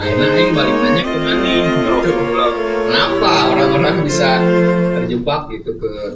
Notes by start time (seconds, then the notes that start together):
0.00 G#3 D#4 C5
0.53 A#3 C#5
1.01 A3 C4 F4 D#5
2.03 A#3 C#5
2.55 A3
3.04 A#2 G3 E4
4.06 F3 A3 F4 C5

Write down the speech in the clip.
akhirnya Aing balik nanya ke mana gitu. Kenapa orang-orang bisa terjebak gitu ke